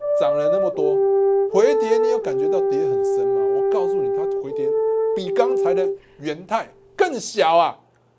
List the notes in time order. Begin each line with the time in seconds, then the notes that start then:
0.00 D5
0.74 G4
1.49 A4
2.22 G4
4.47 A4
5.23 G4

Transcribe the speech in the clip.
涨了那么多，回跌你有感觉到跌很深吗？我告诉你，它回跌比刚才的元泰更小啊，